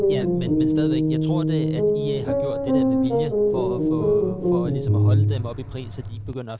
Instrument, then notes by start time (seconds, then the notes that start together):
tuba
0.00 G3
0.22 F3
0.47 D#3
1.76 G#3
2.26 C#4
2.66 C4
3.10 A#3
3.30 G#3
3.55 F#3
3.76 D#3
4.00 G#3
4.20 F#3
4.43 F3
4.64 C#3
4.86 G#2